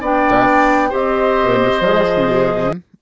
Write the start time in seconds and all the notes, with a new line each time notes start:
0.00 B3 D4 D5 G5
0.89 C4 G4 C5 D#5
1.81 F3 G#4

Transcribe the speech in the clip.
dass eine Förderschullehrerin